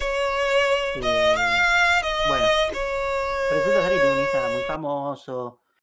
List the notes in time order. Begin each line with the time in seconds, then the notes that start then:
0.00 C#5
1.02 D#5
1.36 F5
2.02 D#5
2.73 C#5